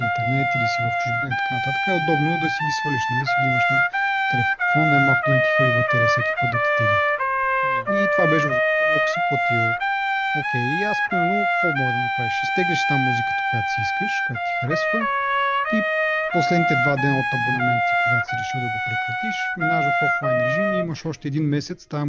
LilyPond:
\new Staff \with { instrumentName = "trumpet" } { \time 4/4 \tempo 4 = 92 f''2 g''2 | a''4 f''4 g''4 f''4 | dis''4 d''8 dis''16 f''16 d''4 c''4 | d''4 dis''4 f''4 g''4 |
gis''4 f''4 g''2~ | g''2 f''8 dis''8 cis''4 | dis''4 f''4 gis''4 f''4 | fis''2 f''4 dis''4 | }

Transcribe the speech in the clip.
интернет или си в чужбина и така нататък, е удобно да си ги свалиш, нали, да си ги имаш на телефона, най-малко да не ти хаби батерия всеки път да ти тегли. Да. И това беше възможно, само ако си платил Окей, okay, и аз примерно какво мога да направиш? Изтегляш там музиката, която си искаш, която ти харесва последните два дена от абонамент когато си решил да го прекратиш, минаваш в офлайн режим и имаш още един месец тази